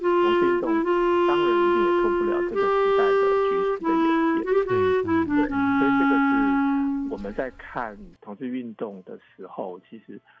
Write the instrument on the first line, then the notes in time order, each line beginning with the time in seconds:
clarinet
0.00 F4
0.63 E4
0.83 F4
2.52 G4
3.80 E4
4.44 F#4
4.53 G4
4.65 F#4
5.04 E4
5.25 D4
5.47 C#4